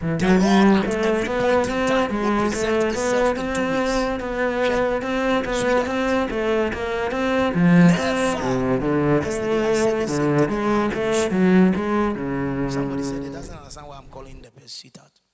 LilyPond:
\new Staff \with { instrumentName = "cello" } { \time 4/4 \tempo 4 = 143 e8 fis8 g4 a4 b4 | c'4 gis4 a4 b4 | c'2 b2 | c'4 b4 c'4 a4 |
ais4 c'4 f4 c'4 | c4 d4 a2 | d4 gis4 a4 fis4 | gis4 cis2. | }